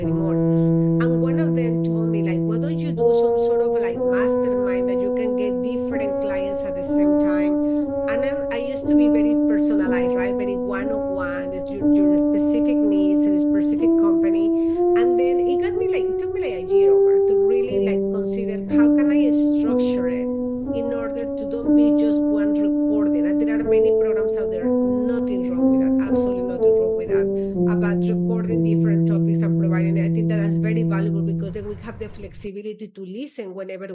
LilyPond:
\new Staff \with { instrumentName = "tuba" } { \time 4/4 \tempo 4 = 61 e2. ais4 | b2 cis'4 d'4 | cis'4 d'4 b4 cis'4 | d'2 e'4 f'4 |
fis'4 g'4 g4 d'4 | b4 cis'4 d'2 | a4 b4 c'8 b8 a8 g8 | f4 e2. | }